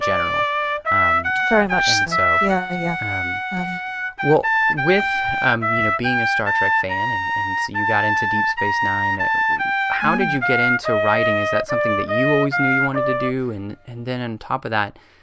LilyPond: \new Staff \with { instrumentName = "trumpet" } { \time 4/4 \tempo 4 = 144 d''2 e''4 fis''4 | g''4 e''4 fis''2~ | fis''2 g''8 a''4 g''8~ | g''4. e''4 g''4 a''8~ |
a''8 ais''2 a''4.~ | a''8 ais''4. a''4 g''4 | gis''8 g''8 f''4 dis''2 | d''4 dis''4 f''4 d''4 | }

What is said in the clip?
general. Um, Very much so. so- Yeah. Yeah. um, Um, well, with um, you know being a Star Trek fan and and so you got into Deep Space Nine, uh, how Mm. did you get into writing? Is that something that you always knew you wanted to do? And and then on top of that,